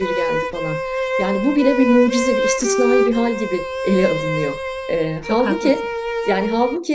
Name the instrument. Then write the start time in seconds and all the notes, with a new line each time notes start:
violin
0.00 B4
0.53 C5
1.57 B4
2.08 C5
2.63 G4
3.11 C5
5.22 A#4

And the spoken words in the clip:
biri geldi falan. Yani bu bile bir mucize, bir istisnai bir hal gibi ele alınıyor. E, halbuki haklısın. Yani halbuki